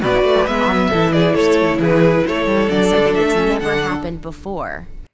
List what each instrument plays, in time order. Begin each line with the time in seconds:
0.00 cello B3, viola F#4, violin B4 D5
0.23 cello A3
0.46 cello G#3, viola B3, violin E5
0.66 cello F#3
0.89 cello E3, viola E4, violin A4
1.12 violin G#4 D5
1.33 cello A3, violin A4 C#5
1.78 cello E3, violin G#4
1.84 violin B4
2.27 cello A3, violin A4 C#5
2.46 cello G3
2.68 cello F#3, viola D4, violin D5
2.95 cello D3
3.14 cello A3, violin E5
3.36 viola C#4
3.60 cello D3, viola D4, violin F#5